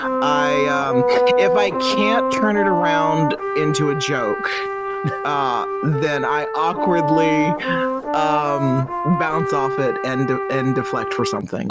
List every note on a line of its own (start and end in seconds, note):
0.00 0.85 C4
0.85 1.70 B3
1.72 2.53 C4
2.53 3.37 D4
3.38 5.90 G4
5.90 6.75 A4
6.75 7.59 D4
7.60 8.02 C4
8.03 8.44 D4
8.44 8.86 E4
8.86 9.28 F4
9.31 11.41 G4